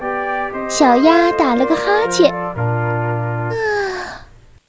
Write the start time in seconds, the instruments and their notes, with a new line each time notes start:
0.00 tuba B3, trombone G4, trumpet D5, flute G5
0.52 tuba C4, trumpet C5, flute D#5
0.77 tuba A#3
1.01 tuba A3, trombone F4, flute F5
1.28 flute D#5
1.54 tuba A#3, flute D5
1.78 trumpet A#4
2.02 tuba F3, flute C5
2.28 trumpet A4, flute D5
2.54 tuba A#2, trombone D4, trumpet F4, flute A#4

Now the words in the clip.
小鸭打了个哈欠。啊，